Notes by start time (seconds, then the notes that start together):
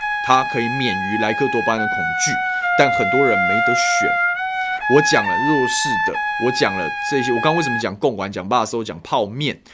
0.00 G#5
1.76 F#5
2.62 F5
4.35 F#5
4.80 G#5
5.23 A5
6.13 G#5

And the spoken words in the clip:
他可以免于莱克多巴胺的恐惧，但很多人没得选。我讲了弱势的，我讲了这些，我刚为什么讲贡丸、讲肉松、讲泡面？